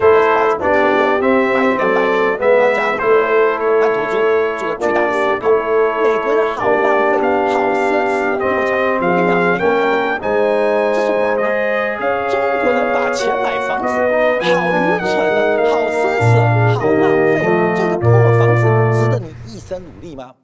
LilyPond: <<
  \new Staff \with { instrumentName = "trumpet" } { \time 4/4 \tempo 4 = 100 c''4 d''4 e''4 d''4 | e''4 c''4 cis''2 | d''4 cis''2 d''4 | f''2 dis''4 f''4 |
g''4 gis''2 dis''4 | f''2 fis''4 dis''4 | gis''4 fis''4 f''2 | dis''2 d''2 | }
  \new Staff \with { instrumentName = "horn" } { \time 4/4 a'4 g'2 a'4 | b'4 a'2. | f'8 g'8 a'2 g'4~ | g'2. gis'4 |
ais'4 c''2. | cis''2. b'4~ | b'4 ais'2~ ais'8 gis'8 | g'4 f'2. | }
  \new Staff \with { instrumentName = "trombone" } { \time 4/4 e'4 d'4 c'2 | b4 e'2. | d'4 e'2 d'4~ | d'2 c'2 |
cis'4 dis'2 gis'4~ | gis'2 fis'4. dis'8 | b8 d'8 dis'2 d'4 | ais4 a4 ais4 a4 | }
  \new Staff \with { instrumentName = "tuba" } { \time 4/4 a4 b4 c'4 fis4 | gis4 a2. | ais4 a2 ais4 | b2 c'4 f4 |
ais4 gis2. | cis'4 b4 ais4 b4 | f4 fis8 gis8 ais4 ais,4 | dis4 f4 ais,2 | }
>>